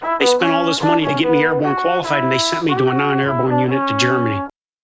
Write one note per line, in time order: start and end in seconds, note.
0.02 0.20 E4
0.20 0.39 B3
0.39 0.80 C#4
0.82 1.02 D4
1.02 1.22 C#4
1.22 1.63 B3
1.64 2.03 F#4
2.03 2.64 E4
2.68 2.76 F#4
2.76 2.86 G4
2.86 3.27 F#4
3.27 3.47 E4
3.47 3.68 D4
3.68 4.50 C#4